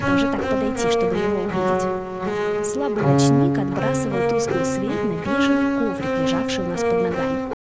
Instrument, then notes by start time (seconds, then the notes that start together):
double bass
0.00 C#4
0.42 C4
0.75 A#3
1.13 G#3
1.51 F#3
2.25 G#3
3.01 C#3
3.77 C4
4.11 A#3
4.50 C4
4.88 G#3
5.24 C#4
6.00 C4
6.75 A#3
7.13 C4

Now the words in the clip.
тоже так подойти, чтобы его увидеть. Слабый ночник отбрасывал тусклый свет на бежевый коврик, лежавший у нас под ногами.